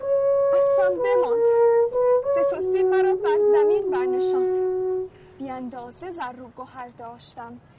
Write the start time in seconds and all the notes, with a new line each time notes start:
0.00 C#5
0.96 B4
1.26 A#4
1.91 B4
2.23 C#5
2.55 F#4
3.19 G#4
3.82 F#4